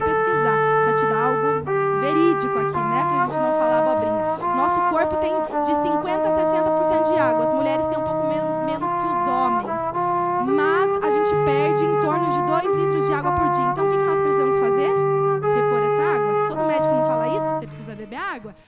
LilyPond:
\new Staff \with { instrumentName = "trombone" } { \time 4/4 \tempo 4 = 109 a'2. g'4~ | g'4 f'4 dis'2 | f'4 dis'4 d'4 dis'4~ | dis'1 |
f'4. e'8 f'4 g'4 | gis'2 f'4 g'4 | f'4 g'2. | gis'2 dis'2 | }